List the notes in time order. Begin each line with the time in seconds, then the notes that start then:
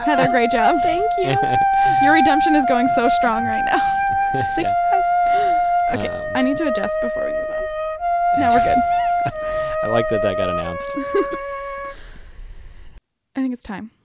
0.00 F5
1.29 G5
2.62 F5
3.31 G5
4.62 F5
5.97 D#5
7.97 F5
9.30 D#5
10.62 C#5